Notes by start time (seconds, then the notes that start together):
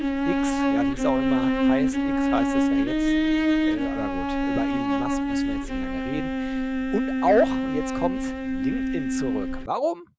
0.00 C#4
0.97 C4
1.93 C#4
2.86 D#4
3.77 C#4
5.68 C4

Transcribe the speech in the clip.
X, ja, wie es auch immer heißt, X heißt es ja jetzt, äh, aber gut, über Elon Musk müssen wir jetzt nicht lange reden. Und auch, und jetzt kommt's, LinkedIn zurück. Warum?